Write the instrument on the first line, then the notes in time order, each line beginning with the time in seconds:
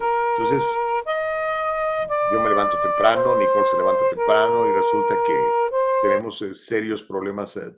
saxophone
0.00 A#4
1.05 D#5
2.08 D5
3.13 C5
4.15 A#4
5.70 C5